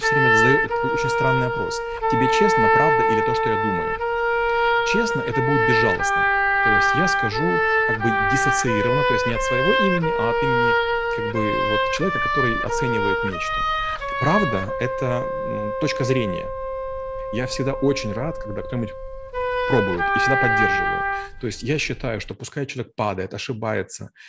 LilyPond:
\new Staff \with { instrumentName = "oboe" } { \time 4/4 \tempo 4 = 90 a'4 ais'2 a'4~ | a'2 ais'2 | a'4 g'2 a'4 | g'4 b'4 c''4 ais'4~ |
ais'4 c''4 d''4 ais'4 | dis''4 cis''4 c''2~ | c''1~ | c''4 b'4 g'2 | }